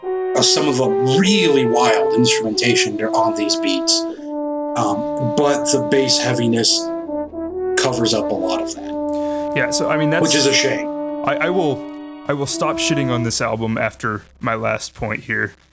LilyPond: \new Staff \with { instrumentName = "horn" } { \time 4/4 \tempo 4 = 144 fis'2 g'4 a'4~ | a'2 fis'4 e'4~ | e'2 d'2~ | d'1 |
e'4 d'8 e'8 fis'4 e'8 d'8 | e'4 d'2.~ | d'1~ | d'2 e'2 | }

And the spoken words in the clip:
uh, some of the really wild instrumentation on these beats. Um but the bass heaviness covers up a lot of that Yeah, so I mean that's which is a shame I, I will I will stop shitting on this album after my last point here